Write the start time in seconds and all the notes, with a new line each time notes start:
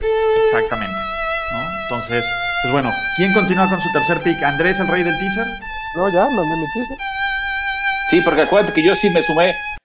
0.02 A4
0.70 E5
2.09 F5
2.82 G5
3.49 A5
4.21 G5
5.61 A5
6.98 G5
8.37 G#5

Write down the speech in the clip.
Exactamente. ¿no? Entonces, pues bueno, ¿quién continúa con su tercer pick? ¿Andrés, el rey del teaser? No, ya, mandé mi teaser. Sí, porque acuérdate que yo sí me sumé